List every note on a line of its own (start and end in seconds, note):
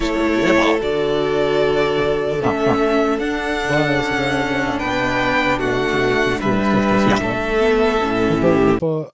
0.00 0.80 A3
0.00 0.80 E4
0.00 4.78 A4
0.00 0.79 C#5
0.80 2.41 D3
0.80 2.40 F#4
0.80 2.42 D5
2.41 3.18 A3
2.41 3.21 C#4
2.41 3.19 E5
3.18 3.98 D4
3.18 7.59 D4
3.18 4.79 F#5
4.02 4.82 C#4
4.78 5.59 B3
4.78 5.58 B4
4.78 5.58 G5
5.58 6.39 A3
5.58 6.38 F#4
5.58 6.40 F#5
6.40 7.21 G3
6.40 7.20 B4
6.40 8.79 E5
7.21 8.01 A3
7.21 8.41 A4
7.59 7.99 B3
8.00 8.79 A2
8.00 8.79 C#4
8.41 8.79 G4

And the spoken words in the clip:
Så det er bra. Ja, det er bra. Ja, ja. Så da er altså det, det er reven og, og måren som er de to store, største synderne. Ja. Men, på, men på,